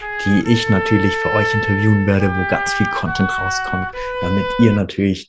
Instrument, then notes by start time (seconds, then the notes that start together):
oboe
0.00 G#4
0.44 A4
2.18 G4
3.05 F#4
3.92 B4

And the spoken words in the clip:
die ich natürlich für euch interviewen werde, wo ganz viel Content rauskommt, damit ihr natürlich